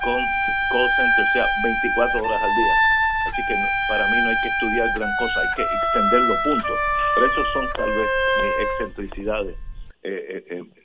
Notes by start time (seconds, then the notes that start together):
0.00 G5
2.23 A5
3.32 G5
5.01 F#5
5.57 E5
6.63 D5
7.77 C5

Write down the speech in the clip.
call center sea 24 horas al día, Así que para mí no hay que estudiar gran cosa, hay que extender los puntos. Pero esos son tal vez mis excentricidades eh,